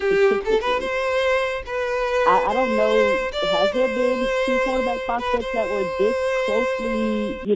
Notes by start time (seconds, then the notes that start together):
0.00 G4
0.44 A4
0.60 B4
0.80 C5
1.66 B4
2.49 C5
3.32 D5
3.72 C5
5.18 B4
5.40 C5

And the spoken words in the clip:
statistically. I, I don't know. Has there been two quarterback prospects that were this closely, you